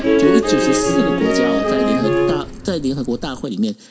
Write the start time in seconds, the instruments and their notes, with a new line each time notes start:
0.00 tuba A3, viola C#4 E4, clarinet C#5
0.22 viola F#4
0.42 tuba G#3, viola D#4 G#4, clarinet C5
0.59 tuba F#3
0.81 tuba F3, viola C#4, clarinet C#5
1.20 tuba F#3, viola A#4, clarinet D#5
1.62 tuba G#3, viola C4 G#4
2.01 tuba C#3, viola F4, clarinet C#5